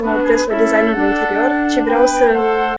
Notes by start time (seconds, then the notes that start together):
0.00 B3 D4 F#4 B4
0.23 G#4
0.48 C#4 E4 A4 E5
0.92 D4 F#5
1.84 B3 B4 G5
2.32 A3 A4 C5 F#5